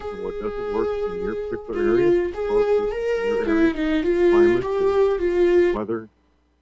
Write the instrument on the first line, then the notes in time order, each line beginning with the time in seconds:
viola
0.00 G#4
1.74 F4
2.33 G#4
2.91 A#4
3.45 E4
3.74 D#4
4.03 F4
4.62 G4
5.18 F4